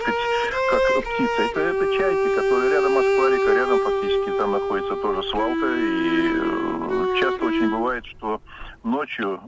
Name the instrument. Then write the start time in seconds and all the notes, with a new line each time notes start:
violin
0.00 A#4
0.51 C5
1.04 A#4
1.53 G4
5.36 E4
6.88 F#4
7.39 E4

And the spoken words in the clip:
сказать, как птица. Это, это чайки, которые рядом Москва-река, рядом фактически там находится тоже свалка, и э, часто очень бывает, что ночью